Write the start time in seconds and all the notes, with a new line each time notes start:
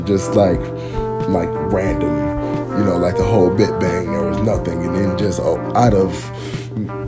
0.00 E3
0.90 A3
1.80 D4
2.67 C4
3.11 A#3
3.59 A3
4.04 G3
4.47 F3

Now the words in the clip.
just like like random, you know, like the whole Big Bang. There was nothing, and then just oh, out of